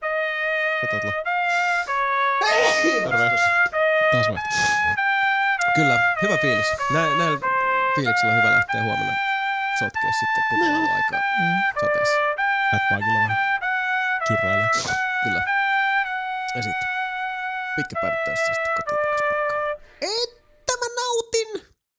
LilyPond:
\new Staff \with { instrumentName = "trumpet" } { \time 4/4 \tempo 4 = 97 dis''2 f''4 cis''4 | dis''4 f''4 dis''4 gis''4 | g''4 f''4 dis''4 cis''4 | c''4 f''4 g''2 |
a''2 g''4 d''4 | g''4 a''8 g''8 fis''4 e''4 | fis''4 g''4 fis''2~ | fis''4 e''4. d''4. | }